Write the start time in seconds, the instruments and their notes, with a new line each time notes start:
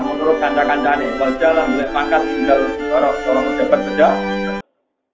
0.00 cello B3, viola D4, violin G4 D5
0.92 viola C4, cello C4, violin E5
1.39 viola D4, violin F5
1.85 cello C#4, viola E4, violin A4 G5
2.77 cello D4, viola D4, violin F5
3.69 cello G3, violin B4 G5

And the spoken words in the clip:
menurut kanca-kancane. Wal jalan golek pangkat indal kubaro cara pejabat-pejabat.